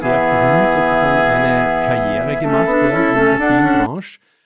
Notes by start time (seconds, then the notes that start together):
0.00 E3 B3 G#4 E5
2.43 A3 C#4 A4
2.65 B3 D4
2.91 C#4 E4
3.13 A3 C#4
3.38 D4 F#5
3.62 C#4